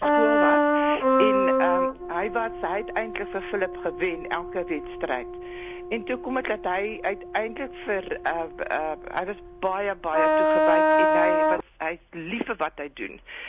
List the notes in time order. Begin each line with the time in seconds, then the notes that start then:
0.03 D4
1.00 C4
1.93 F4
10.13 D#4